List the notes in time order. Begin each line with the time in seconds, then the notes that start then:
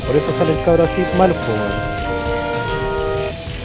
0.00 C4 G4 C5 D#5
0.67 D#4 G4 C5
1.05 A#3
1.34 G#3 C5 F5
2.01 A#3 D4 A#4
2.67 D#3 G4 D#5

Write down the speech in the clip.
por eso salen cabros así malos, po, weón.